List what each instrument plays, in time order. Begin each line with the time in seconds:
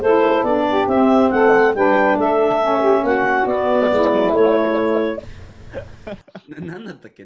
0.00 tuba A3, saxophone E4 A4, clarinet C5
0.43 tuba B3, saxophone D4, clarinet D5
0.68 saxophone G4
0.87 tuba C4, saxophone C4, clarinet E5
1.30 tuba A3, saxophone A4, clarinet F#5
1.74 tuba G3, saxophone D4 B4, clarinet G5
2.17 tuba A3, saxophone A4, clarinet E5
2.60 saxophone C#4
2.79 saxophone G4
3.03 tuba A#3, saxophone F#4, clarinet F#5
3.46 tuba B3, saxophone B3, clarinet D5
3.91 tuba G#3, saxophone E4
4.31 saxophone A3, tuba A3, clarinet C#5